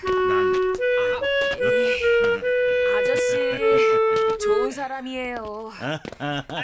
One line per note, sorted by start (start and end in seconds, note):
0.02 0.78 F#4
0.78 1.18 B4
1.21 1.58 C#5
1.58 1.98 B4
2.00 2.40 A#4
2.41 3.59 B4
3.59 4.38 A4
4.38 4.68 G#4